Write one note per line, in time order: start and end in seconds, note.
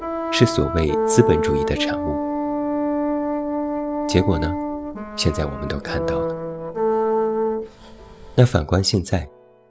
0.00 0.86 E4
0.86 1.73 A3
1.73 4.94 D4
4.94 5.81 G#3
5.86 6.73 E3
6.73 7.60 A3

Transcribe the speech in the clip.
是所谓资本主义的产物。结果呢？现在我们都看到了。那反观现在，